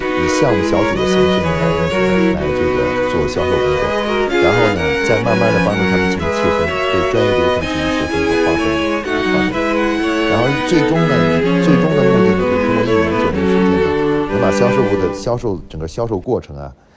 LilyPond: <<
  \new Staff \with { instrumentName = "violin" } { \time 4/4 \tempo 4 = 126 b'4. cis''8 dis''4 cis''4~ | cis''4 b'2 dis''4~ | dis''4 f''4 fis''4 gis''4 | fis''4 e''2 dis''4 |
gis''2. fis''4 | e''8 fis''2~ fis''8 e''4 | cis''2 b'4 cis''8 b'8 | a'2 b'2 | }
  \new Staff \with { instrumentName = "violin" } { \time 4/4 fis'4 gis'8 ais'8 b'2 | ais'4 fis'2 b'4~ | b'8 ais'8 gis'4 ais'4 b'4 | ais'4 b'4 cis''4 b'4 |
dis''4 gis'4 cis''4 fis'4 | b'4 cis''4 b'8 a'8 gis'4~ | gis'4 fis'4. e'4. | fis'2 g'2 | }
  \new Staff \with { instrumentName = "viola" } { \time 4/4 dis'4 e'4 fis'4 gis'4 | fis'8 e'8 dis'2 fis'4 | gis'8 fis'8 f'8 dis'8 cis'2~ | cis'4 gis'4 fis'2 |
dis'4 e'2 dis'4 | e'2 dis'4 b4 | cis'8 b8 a4 b4 a8 b8 | cis'4 d'2. | }
  \new Staff \with { instrumentName = "cello" } { \time 4/4 b8 ais8 gis4 fis4 e4 | fis4 b,2 b8 ais8 | gis4 cis'8 b8 ais8 gis8 fis8 f8 | fis4 gis4 ais4 b4 |
c'4 cis'8 b8 a8 gis8 a8 fis8 | gis4 a4 b4 e4 | f4 fis4 gis4 a4 | fis4 d4 g2 | }
>>